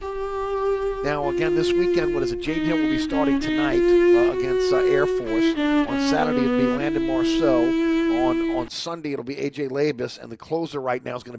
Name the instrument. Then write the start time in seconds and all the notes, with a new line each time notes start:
viola
0.01 G4
1.22 F4
2.47 D#4
3.09 C#4
3.41 D#4
3.71 F4
4.31 F#4
5.27 E4
5.55 D4
5.88 C#4
6.17 B3
6.79 E4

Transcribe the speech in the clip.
Now, again, this weekend, what is it? Jaden Hill will be starting tonight uh, against uh, Air Force. On Saturday, it'll be Landon Marceau. On on Sunday, it'll be AJ Labas, and the closer right now is going to